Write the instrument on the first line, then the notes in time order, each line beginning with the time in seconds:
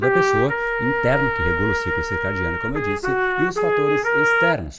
trumpet
0.01 G4
0.49 A#4
2.74 G#4
3.03 F#4
3.55 G#4
4.04 A#4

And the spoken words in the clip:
da pessoa interno, que regula o ciclo circadiano, como eu disse, e os fatores externos,